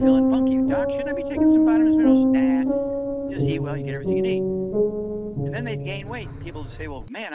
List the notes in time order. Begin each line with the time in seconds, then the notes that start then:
0.00 C4
0.68 C#4
1.36 D#4
2.02 C4
2.65 C#4
3.39 C#3
4.04 F#3
4.72 G#3
5.36 C#3